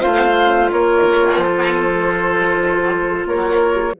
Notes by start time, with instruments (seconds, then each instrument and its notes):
0.00 bassoon A3, clarinet F4, oboe C5, flute F5
0.71 bassoon A#3, oboe A#4, flute C#5
1.36 bassoon F3, oboe A4, flute C5
3.26 bassoon A#3, oboe A#4, flute C#5